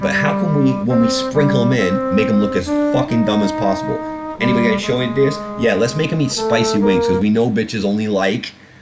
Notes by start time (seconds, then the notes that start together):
0.00 G3
0.89 C4
1.33 G3
1.76 C4
2.65 D4
3.07 D#4
4.39 G3
4.81 G#3
6.35 A3
6.80 A#3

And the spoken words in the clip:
But how can we, when we sprinkle them in, make them look as fucking dumb as possible? Anybody got any show ideas? Yeah, let's make them eat spicy wings because we know bitches only like